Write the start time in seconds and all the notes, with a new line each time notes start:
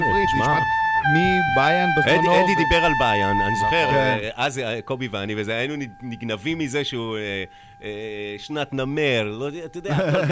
0.00 A5
1.02 G5
2.08 A5
4.19 G5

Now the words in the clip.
בעברית, זה. נשמע מביאן בזמנו. אדי, דיבר על ביאן, אני זוכר, נכון. אה, אז אה, קובי ואני, וזה, היינו נגנבים מזה שהוא אה, שנת נמר, לא יודע, אתה יודע.